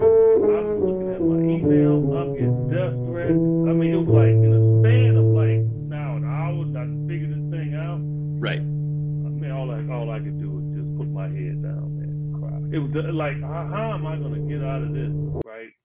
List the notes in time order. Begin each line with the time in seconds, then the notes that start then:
0.00 A3
0.41 G#3
0.80 F#3
1.19 E3
1.62 D3
2.01 C#3
2.40 B2
3.25 E3
4.06 A2
5.67 D3